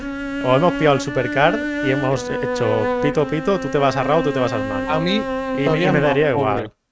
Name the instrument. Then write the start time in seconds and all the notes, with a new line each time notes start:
cello
0.00 C#4
1.05 D4
2.13 B3
3.14 C4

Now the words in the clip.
O hemos pillado el Supercard y hemos hecho pito pito, tú te vas a Raw, tú te vas a SmackDown. A mí, y, y me daría pobre. igual.